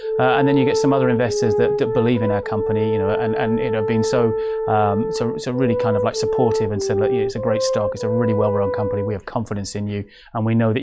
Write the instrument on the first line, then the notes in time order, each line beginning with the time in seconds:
horn
0.00 A4
1.22 G#4
1.81 A4
2.13 B4
2.42 A4
5.51 B4
6.11 A4
6.72 G4
7.34 C5
7.95 B4